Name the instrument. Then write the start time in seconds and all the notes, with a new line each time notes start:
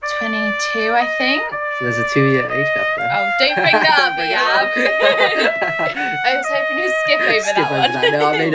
trumpet
0.02 D5
0.99 D#5
1.51 D5
2.49 D#5
2.97 F5
3.48 G5
4.45 D#5
5.43 E5
5.95 F#5
6.43 D#5
7.43 G#5
8.19 F#5